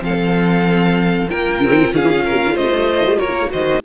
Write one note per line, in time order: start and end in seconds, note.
0.00 1.26 F3
0.00 1.27 C4
0.00 1.30 A4
0.00 1.29 F5
1.28 1.63 A#3
1.28 3.49 F4
1.28 1.93 A#4
1.28 1.92 G5
1.63 1.92 C4
1.92 2.54 C#4
1.92 2.24 G#4
1.92 2.56 F5
2.24 2.54 A#4
2.54 3.17 A3
2.54 3.17 C5
2.54 3.18 D#5
3.18 3.53 A#3
3.18 3.49 A#4
3.18 3.50 C#5
3.49 3.80 D#3
3.49 3.80 F#4
3.49 3.80 C5
3.49 3.80 D#5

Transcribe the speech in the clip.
très profonde. Elle dit, voyez, ce dont il faut guérir les pauvres, c'est